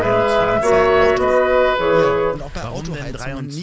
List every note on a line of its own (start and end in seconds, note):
0.00 0.61 G#3
0.00 0.58 G#4
0.00 0.59 B4
0.00 1.19 E5
0.61 1.16 A#3
0.61 1.76 F#4
0.61 1.20 C#5
1.16 1.75 B3
1.16 2.37 B4
1.16 1.77 D#5
1.76 2.37 E3
1.76 2.35 G#4
1.76 2.36 C#5